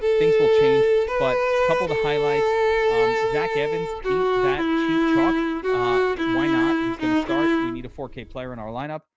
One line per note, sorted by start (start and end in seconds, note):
0.00 1.07 A4
1.07 1.87 B4
1.87 4.01 A4
4.04 4.57 F#4
4.57 5.63 E4
5.63 6.16 F#4
6.17 6.98 E4
6.99 7.25 D#4
7.28 7.81 E4